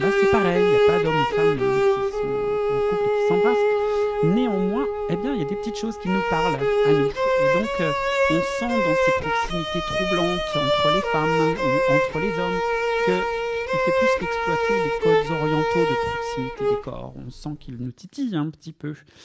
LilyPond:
\new Staff \with { instrumentName = "violin" } { \time 4/4 \tempo 4 = 114 g'4 gis'4 ais'8 gis'8 g'4 | gis'1~ | gis'2.~ gis'8 ais'8~ | ais'8 gis'4 c''4 cis''4.~ |
cis''8 c''4 ais'8 dis''2 | d''4 ais'4 c''4 ais'4~ | ais'2 c''4 ais'4~ | ais'8 a'8 ais'2~ ais'8 gis'8 | }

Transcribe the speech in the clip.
Là, c'est pareil. Il n'y a pas d'hommes ou de femmes euh, qui sont en couple et qui s'embrassent. Néanmoins, eh bien, il y a des petites choses qui nous parlent à nous. Et donc, euh, on sent dans ces proximités troublantes entre les femmes ou entre les hommes que il fait plus qu'exploiter les codes orientaux de proximité des corps. On sent qu'il nous titille un petit peu.